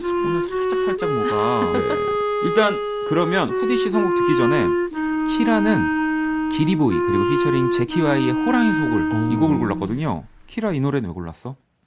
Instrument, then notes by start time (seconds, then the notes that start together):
clarinet
0.00 F4
0.48 F#4
0.97 G#4
3.46 F#4
3.90 F4
4.90 D#4
6.87 F4
7.86 D#4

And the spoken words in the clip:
오늘 살짝 살짝 뭐가 네. 일단 그러면 후디 씨 선곡 듣기 전에 키라는 기리보이 그리고 피처링 제키와이의 호랑이 속을 오. 이 곡을 골랐거든요. 키라 이 노래는 왜 골랐어?